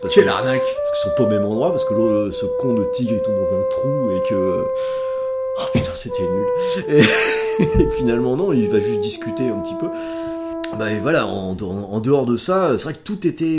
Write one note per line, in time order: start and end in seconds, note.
0.00 0.37 B4
0.37 0.74 C5
0.74 1.50 D5
1.53 2.29 C5
2.29 3.04 B4
3.04 6.07 C5
6.07 6.81 B4
6.81 8.33 A4
8.36 9.12 G#4
9.12 11.40 E4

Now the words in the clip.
Parce Quelle que- arnaque Parce qu'ils sont pas au même endroit, parce que ce con de tigre il tombe dans un trou et que. Oh putain, c'était nul. Et, et finalement, non, il va juste discuter un petit peu. Bah et voilà, en, en- dehors de ça, c'est vrai que tout était.